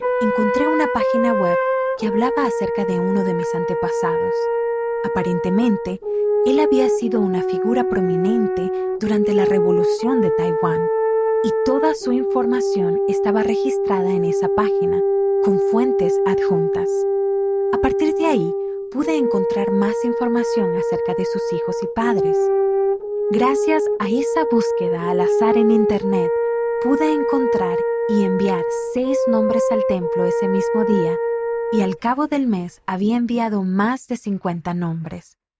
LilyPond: \new Staff \with { instrumentName = "horn" } { \time 4/4 \tempo 4 = 60 b'4 c''4 ais'2~ | ais'2 gis'4 fis'4~ | fis'4 gis'4 a'2 | g'1~ |
g'2. ais'4~ | ais'2 g'4 gis'4 | ais'4 gis'4 ais'2~ | ais'4 c''4 ais'2 | }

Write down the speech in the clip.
encontré una página web que hablaba acerca de uno de mis antepasados. Aparentemente, él había sido una figura prominente durante la Revolución de Taiwán, y toda su información estaba registrada en esa página, con fuentes adjuntas. A partir de ahí pude encontrar más información acerca de sus hijos y padres. Gracias a esa búsqueda al azar en Internet, pude encontrar y enviar seis nombres al templo ese mismo día, y al cabo del mes había enviado más de cincuenta nombres.